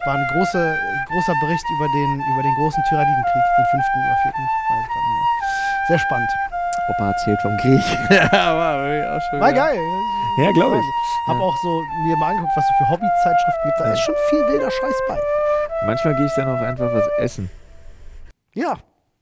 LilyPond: \new Staff \with { instrumentName = "flute" } { \time 4/4 \tempo 4 = 111 f''4 g''4 a''4 ais''4 | a''4 g''4 f''4 g''4 | a''4 ais''4 g''2 | f''1~ |
f''2 ais''2~ | ais''2 a''4 g''4 | f''4 e''4 d''4 c''4 | d''4 e''2 d''4 | }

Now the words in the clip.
War ein großer, großer Bericht über den, über den großen Tyranidenkrieg, den fünften oder vierten, weiß ich gerade nicht mehr. Sehr spannend. Opa erzählt vom Krieg. ja, war auch schon War geil. Ja, glaub ich. Hab Ja. auch so mir mal angeguckt, was so für Hobbyzeitschriften gibt. Da ist schon viel wilder Scheiß bei. Manchmal gehe ich dann auch einfach was essen. Ja,